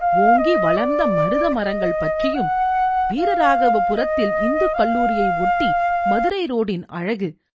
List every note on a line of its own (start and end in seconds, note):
0.00 0.37 F5
0.37 0.75 D#5
0.75 1.54 D5
1.56 2.33 D#5
2.33 3.12 F#5
3.16 3.95 F5
3.95 4.74 D#5
4.74 6.30 F5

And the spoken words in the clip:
ஓங்கி வளர்ந்த மருத மரங்கள் பற்றியும் வீரராகவபுரத்தில் இந்து கல்லூரியை ஒட்டி மதுரை ரோடின் அழகு